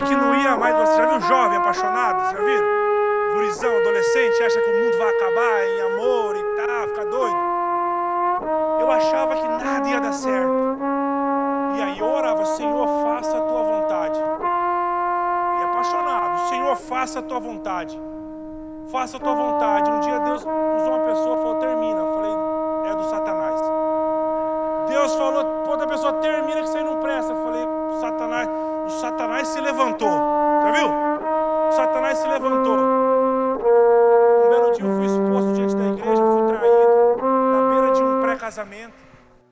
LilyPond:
\new Staff \with { instrumentName = "trombone" } { \time 4/4 \tempo 4 = 50 cis'8 dis'8 f'8 fis'8 gis'4 ais'4~ | ais'4 gis'4 f'4 dis'4 | cis'8 c'8 cis'4 dis'8 d'8 dis'4 | f'2 dis'2 |
d'4 dis'2.~ | dis'1~ | dis'4 d'4 dis'4 c'4 | ais4 g4 a8 ais8 c'4 | }